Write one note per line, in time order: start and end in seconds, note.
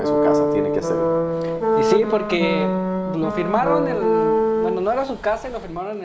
0.00 0.79 D3
0.79 1.59 E3
1.59 1.99 A3
2.00 2.37 G#3
2.37 3.17 F#3
3.21 3.60 G#3
3.60 3.98 E3
3.98 4.78 A3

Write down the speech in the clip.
es su casa, tiene que hacerlo. Y sí, porque lo firmaron, en, bueno, no era su casa lo firmaron